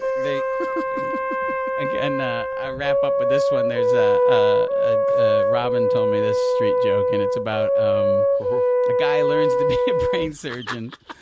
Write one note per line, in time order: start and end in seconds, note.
0.00 2.81 C5
2.81 3.74 C#5
3.74 4.67 B4
4.67 5.60 C#5
5.61 7.48 B4
7.50 8.42 C#5
8.42 10.30 B4